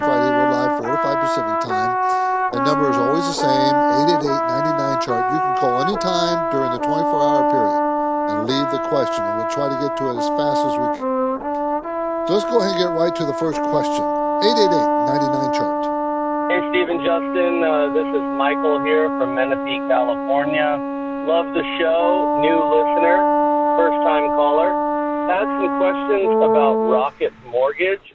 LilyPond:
\new Staff \with { instrumentName = "trombone" } { \time 4/4 \tempo 4 = 71 d'4 e'4 fis'4 cis'4 | d'4 e'4 fis'4 e'4 | d'2 e'2 | d'4 c'8 d'8 e'2 |
d'1 | cis'1~ | cis'2 d'2~ | d'2 cis'4 a4 | }